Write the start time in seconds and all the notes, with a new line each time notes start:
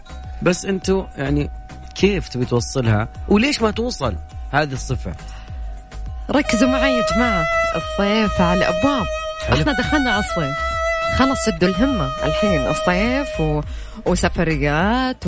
0.00 F#5
6.44 D#5
7.09 E5
7.72 D#5
9.67 F#5
10.28 E5
11.62 D#5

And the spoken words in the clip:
بس أنتو يعني كيف تبي توصلها؟ وليش ما توصل هذه الصفة؟ ركزوا معي يا جماعة. الصيف على الأبواب حلو. إحنا دخلنا على الصيف. خلص شدوا الهمة. الحين الصيف و... وسفريات